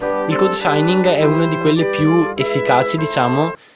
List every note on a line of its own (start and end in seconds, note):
0.00 1.18 G3
0.00 0.29 B3
0.00 0.58 D4
0.00 0.30 G4
0.29 0.58 C4
0.29 0.59 A4
0.59 1.17 D4
0.59 1.77 G4
0.59 1.19 B4
1.17 1.77 E3
1.17 1.77 E4
1.17 1.75 C5
1.75 2.36 G3
1.75 2.06 G4
1.75 2.07 B4
1.75 2.35 D5
2.06 2.36 F4
2.06 2.37 A4
2.36 2.95 G#3
2.36 3.55 E4
2.36 2.95 B4
2.36 2.97 E5
2.95 3.55 A3
2.95 3.55 A4
2.95 3.55 C5